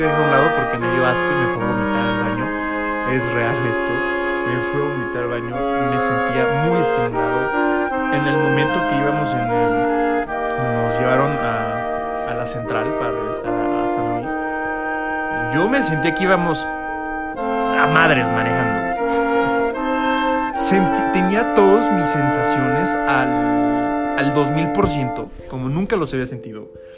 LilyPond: <<
  \new Staff \with { instrumentName = "flute" } { \time 4/4 \tempo 4 = 76 dis''4 cis''2 c''4 | cis''2. f''4~ | f''4 g''2 f''4~ | f''4 dis''2.~ |
dis''4 f''4 g''2~ | g''2 f''2~ | f''4 a''4 g''4 f''4~ | f''1 | }
  \new Staff \with { instrumentName = "oboe" } { \time 4/4 g'4 gis'4 ais'4 gis'4~ | gis'2. cis''4~ | cis''8 c''8 ais'4 c''2 | ais'8 gis'8 g'2. |
ais'1~ | ais'2 c''4 a'4 | ais'4 c''4 ais'8 a'4.~ | a'1 | }
  \new Staff \with { instrumentName = "clarinet" } { \time 4/4 ais4 f'4 dis'2 | f'2. gis'4 | ais'8 gis'8 g'8 f'8 dis'2 | d'4 ais2. |
g'4 f'4 dis'2~ | dis'2 c'2 | cis'4 dis'4 e'4 d'4~ | d'1 | }
  \new Staff \with { instrumentName = "bassoon" } { \time 4/4 dis4 f4 g4 gis4 | cis2. cis'8 c'8 | ais4 dis'8 d'8 c'8 ais8 gis4 | ais4 dis2. |
dis'4 d'4 dis'2~ | dis'2 a4 f4 | ais4 c'4 cis'4 d'4 | d4 d'2. | }
>>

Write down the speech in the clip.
dejar a un lado porque me dio asco y me fue a vomitar al baño. Es real esto. Me fue a vomitar al baño. Me sentía muy estimulado. En el momento que íbamos en el. Nos llevaron a, a la central para regresar a San Luis. Yo me sentía que íbamos a madres manejando. tenía todas mis sensaciones al, al 2000%, como nunca los había sentido.